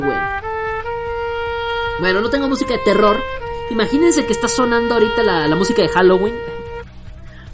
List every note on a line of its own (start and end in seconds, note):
0.00 0.41 G4
0.41 0.83 A4
0.83 2.55 A#4
2.55 3.40 C5
3.40 6.83 A#4